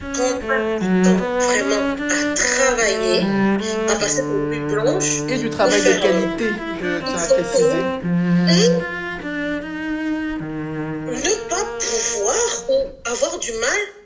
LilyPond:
\new Staff \with { instrumentName = "cello" } { \time 4/4 \tempo 4 = 150 cis'4 a4 fis4 b4 | cis'4 d'4 b4 a4 | g4 a4 d2~ | d2 d'4 e'4 |
f'8 e'8 d'8 c'8 ais4 c'4 | f2 f'4 d'4 | dis'2 dis2 | ais1 | }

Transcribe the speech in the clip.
qu'on passe du temps vraiment à travailler, mm. à passer des nuits blanches. Et du travail de qualité, je tiens à préciser et ne pas pouvoir ou avoir du mal